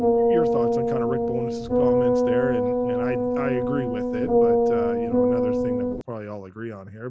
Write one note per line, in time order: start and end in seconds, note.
0.00 1.69 A#3
1.69 4.26 B3
4.27 5.10 A#3
5.10 5.96 B3